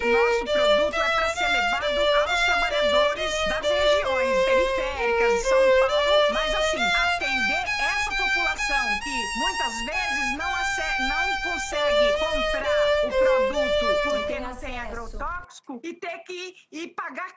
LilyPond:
\new Staff \with { instrumentName = "violin" } { \time 4/4 \tempo 4 = 133 ais'4 d''4 e''4 f''4 | d''4 f''4 d''4 dis''4 | d''4 c''2 ais'4 | c''4 d''4 dis''4 f''4 |
g''4 gis''4 g''4 gis''4 | ais''2 gis''4 g''4~ | g''2 d''4 dis''4 | d''4 c''4 d''2 | }